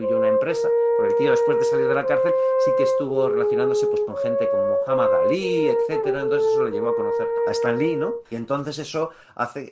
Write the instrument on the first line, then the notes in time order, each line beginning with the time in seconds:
horn
0.00 C5
0.47 A#4
2.02 C5
3.06 G#4
4.10 C#5
4.86 C5
5.41 A#4
5.90 A4
6.03 G4
6.19 A4
6.70 A#4